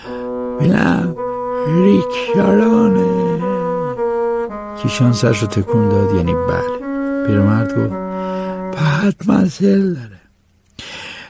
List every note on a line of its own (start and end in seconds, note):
0.04 1.15 B2
1.15 2.25 B3
2.25 3.39 A#3
3.39 3.95 B3
3.96 4.48 A#3
4.48 5.61 G#3
5.66 6.23 A#3
6.24 6.79 B3
6.79 7.89 C#4
7.89 9.02 F#3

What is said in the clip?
بینم ریکشارانه کیشان سرش رو تکون داد یعنی بله. پیرمرد گفت به حتما سل داره.